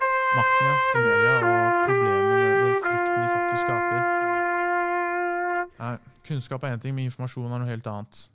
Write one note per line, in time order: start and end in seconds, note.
0.00 0.94 C5
0.94 1.42 A#4
1.42 1.87 F4
1.87 2.83 G4
2.83 5.69 F4